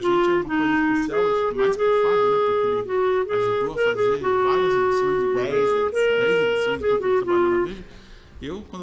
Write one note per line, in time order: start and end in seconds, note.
0.00 0.44 F4
0.45 1.09 D#4
1.09 1.53 G#4
1.54 1.76 G4
1.76 2.85 G#4
2.85 3.25 F#4
3.25 3.69 G#4
3.75 3.95 A#4
3.95 4.16 G#4
4.20 5.47 F#4
5.47 5.91 G#4
5.91 6.79 A#4
6.79 7.00 G#4
7.00 7.21 F#4
7.23 7.67 F4